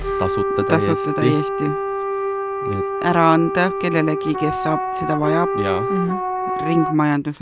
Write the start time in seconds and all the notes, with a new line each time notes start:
0.00 G4
4.33 F#4
5.22 G4
6.08 F#4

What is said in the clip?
tasuta täiesti, tasuta täiesti. Et... ära anda kellelegi, kes saab, seda vajab. mm -hmm ringmajandus